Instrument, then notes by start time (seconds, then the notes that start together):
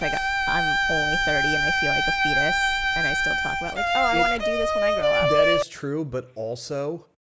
violin
0.00 G5
3.75 F5
4.39 D#5
5.02 D5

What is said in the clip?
Like I'm only 30 and I feel like a fetus and I still talk about like, oh, I want to do this when I grow up. That is true, but also